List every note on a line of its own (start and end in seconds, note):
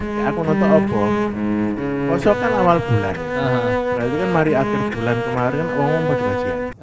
0.00 0.43 G#3
0.46 0.88 G3
0.88 1.32 G#3
1.33 1.77 G#2
1.77 2.21 C#3
2.25 2.69 B3
2.69 3.14 A#3
3.15 4.01 B3
4.01 4.46 A#3
4.47 4.92 G#3
4.93 5.38 A#3
5.38 6.72 B3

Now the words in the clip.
aku nonton apa? Poso kan awal bulan ya. Heeh. Berarti kan mari akhir bulan kemarin kan wong pada gajian.